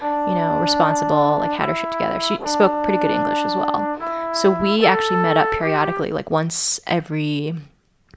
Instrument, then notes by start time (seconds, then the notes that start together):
trombone
0.00 D4
1.60 E4
2.44 D4
3.99 E4
4.81 A4
5.62 G4